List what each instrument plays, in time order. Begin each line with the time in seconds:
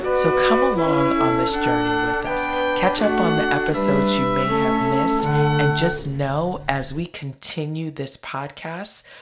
0.00 double bass B3, viola F#4, saxophone B4, oboe D5
0.75 double bass C#4, viola E4, oboe E5
1.15 saxophone A4
1.50 double bass D4, viola D4, oboe F#5
2.24 double bass B3, saxophone B4, oboe G5
2.99 double bass A3, saxophone F#4, oboe F#5
3.72 double bass G3, saxophone B4, oboe E5
4.46 double bass A3, viola C#4, saxophone A4
5.22 double bass D3, viola A3, oboe F#5